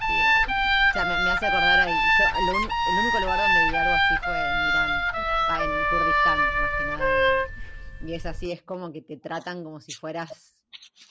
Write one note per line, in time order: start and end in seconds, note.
0.00 0.47 A5
0.48 0.93 G5
0.93 1.40 F5
1.41 1.86 G5
1.86 2.33 A5
2.33 2.53 A#5
2.53 2.64 C6
2.69 3.26 A#5
3.26 3.72 A5
3.72 4.19 G5
4.22 5.13 F5
5.13 5.58 E5
5.58 6.97 D5
6.99 7.45 C5